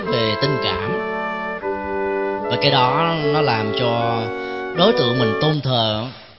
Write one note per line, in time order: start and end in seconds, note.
0.00 0.42 A3
0.00 0.83 E4
0.00 1.58 A4
0.00 0.81 C5
0.42 0.81 G3
0.81 1.61 F#3
0.81 1.60 A3
0.81 1.60 D5
1.60 2.37 G3
1.60 3.18 D4
1.60 2.40 G4
1.60 2.40 B4
2.37 3.16 G#3
2.37 3.18 B4
2.37 4.00 E5
3.17 3.96 A3
3.17 4.77 C#4
3.17 3.57 A4
3.57 3.95 G4
3.95 4.76 A#3
3.95 5.53 F#4
3.95 4.75 F#5
4.75 5.15 B3
4.75 5.54 D5
5.15 5.54 A3
5.15 5.54 C#4